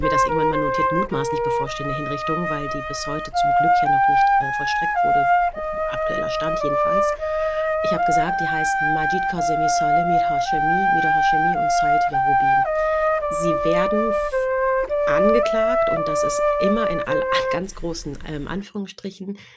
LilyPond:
\new Staff \with { instrumentName = "flute" } { \time 4/4 \tempo 4 = 109 c''8 ais'8 c''4 ais'4 dis''4~ | dis''2 f''4 g''4 | gis''4 f''4 dis''2 | d''4 dis''4. f''8 g''4~ |
g''4 f''2 g''4~ | g''4 f''4 g''4 dis''4 | d''2 c''4 d''4 | e''4 d''2 c''4 | }